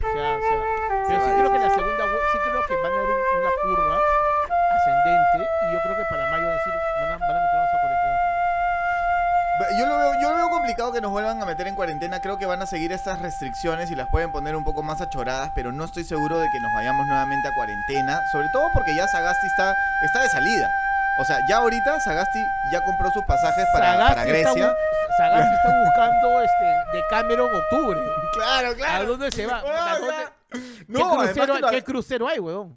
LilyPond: \new Staff \with { instrumentName = "flute" } { \time 4/4 \tempo 4 = 67 a'4 g'4 d''4 c''4 | d''4 f''4 e''2 | f''1 | g''1~ |
g''2 gis''2 | g''1~ | g''2 f''4 dis''4 | f''2 dis''2 | }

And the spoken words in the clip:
Se ha, se ha- Pero Se sí creo que la segunda. Sí creo que van a haber un- una curva ascendente y yo creo que para mayo van a decir. Van a, van a meternos a cuarentena otra vez. Yo lo, veo, yo lo veo complicado que nos vuelvan a meter en cuarentena. Creo que van a seguir estas restricciones y las pueden poner un poco más achoradas, pero no estoy seguro de que nos vayamos nuevamente a cuarentena. Sobre todo porque ya Sagasti está, está de salida. O sea, ya ahorita Sagasti ya compró sus pasajes para, para está Grecia. bu- Sagasti está buscando este, de Cameron octubre. Claro, claro. ¿A dónde se va? Ah, ¿A dónde- ¿Qué, No, además crucero, que lo- ¿Qué crucero hay, weón?